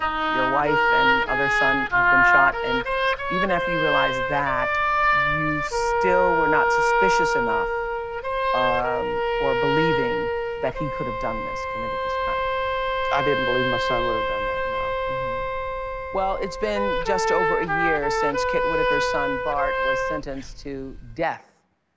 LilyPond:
\new Staff \with { instrumentName = "oboe" } { \time 4/4 \tempo 4 = 95 dis'4 ais'4 gis'4 f'4 | ais'8 c''8 cis''8 c''4. d''4~ | d''4 ais'2.~ | ais'4 c''4 ais'2~ |
ais'4 c''2.~ | c''1~ | c''2~ c''8 b'8 a'4 | g'8 a'8 b'2 c''4 | }